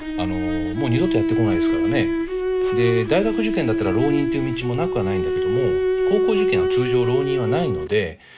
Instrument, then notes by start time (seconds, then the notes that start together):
viola
0.00 D#4
0.74 E4
2.27 F#4
3.06 E4
4.60 F#4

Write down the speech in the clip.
あの、もう二度とやってこないですからね。で、大学受験だったら浪人という道もなくはないんだけども、高校受験は通常浪人はないので、